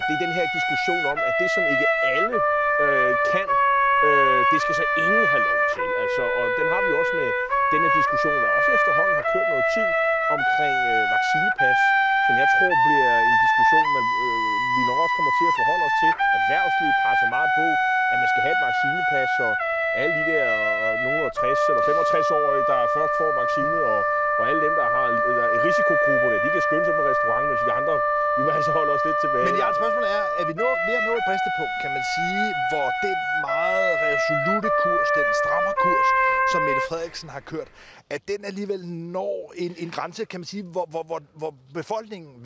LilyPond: \new Staff \with { instrumentName = "trumpet" } { \time 4/4 \tempo 4 = 52 fis''4 e''4 d''4 cis''4 | d''4 b'4. cis''8 d''4 | e''4 fis''4 g''4 a''4 | b''4. a''8 g''4 fis''4~ |
fis''4 e''4. d''4.~ | d''1~ | d''2~ d''8 e''8 fis''4~ | fis''4 e''4 d''4 c''4 | }